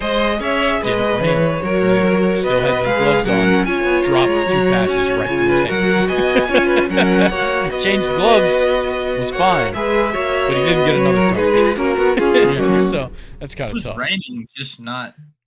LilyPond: <<
  \new Staff \with { instrumentName = "violin" } { \time 4/4 \tempo 4 = 148 dis''4 e''4 dis''4 cis''4~ | cis''2 dis''4 f''4 | fis''4 gis''4 ais''2 | gis''2 fis''4 gis''4~ |
gis''4 fis''2 dis''4~ | dis''2. fis''4 | e''2 dis''4 cis''4 | b'4 ais'4 gis'4 fis'4 | }
  \new Staff \with { instrumentName = "violin" } { \time 4/4 c''4 cis''4 b'2 | ais'2 b'2 | ais'4 cis''2.~ | cis''4. b'8 ais'4 dis''4 |
cis''8 b'8 ais'4 cis''4 b'4~ | b'2. cis''4 | b'4 cis''4. b'4 ais'8 | gis'4 cis'8 fis'8 f'4 cis'4 | }
  \new Staff \with { instrumentName = "viola" } { \time 4/4 gis'1 | fis'2. gis'4 | cis'4 f'2 fis'4~ | fis'4 f'4 fis'2 |
f'4 cis'4 fis'2~ | fis'1 | gis'4 fis'2~ fis'8. e'16 | dis'8 f'8 fis'4 cis'8 b8 ais4 | }
  \new Staff \with { instrumentName = "cello" } { \time 4/4 gis4 cis'4 gis4 e4 | fis2 b4 gis4 | fis4 cis'8 b8 ais8 gis8 fis4 | cis'4 cis4 fis4 b4 |
cis'4 fis4 ais4 b4~ | b2. ais4 | gis4 ais4 b4 fis4 | gis4 ais8 b8 cis'8 cis8 fis4 | }
>>